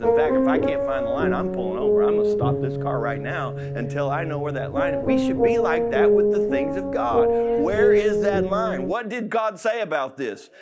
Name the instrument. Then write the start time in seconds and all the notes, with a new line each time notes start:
tuba
0.02 A#3
0.28 C4
0.60 C#4
1.20 F#3
1.79 G#3
2.41 C#3
4.74 C#4
5.05 C4
5.38 A#3
5.92 G#3
6.49 C#4
7.13 A#3
7.73 G#3
8.33 F#3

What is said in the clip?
In fact, if I can't find the line, I'm pulling over. I'm going to stop this car right now until I know where that line is. We should be like that with the things of God. Where is that line? What did God say about this?